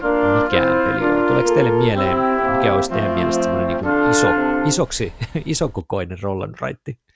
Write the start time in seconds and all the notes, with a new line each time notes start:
0.00 A#3 D4 F4 D5
0.50 C4 E4 C5
0.98 D4 F4 A#4
1.42 A#3 A4
1.92 C4 E4 G4
2.40 C3 A#3
2.87 F3 A3 C4 F4
3.81 D3 D4 F4 A4
4.33 C3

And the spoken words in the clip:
mikään peli on. Tuleeko teille mieleen, mikä olisi teidän mielestä semmoinen niin kuin iso, isoksi, isokokoinen roll and write?